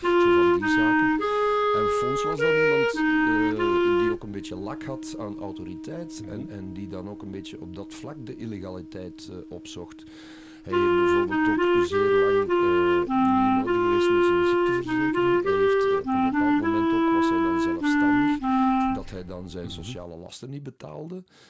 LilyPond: \new Staff \with { instrumentName = "clarinet" } { \time 4/4 \tempo 4 = 101 f'4 dis'4 gis'2 | ais'4 dis'4 f'4 dis'4~ | dis'1~ | dis'1~ |
dis'2 f'4 dis'8 f'8 | g'4 f'4 c'4 f'4~ | f'4 dis'8 f'8 g'4 c'8 d'8 | e'2 d'4 c'4 | }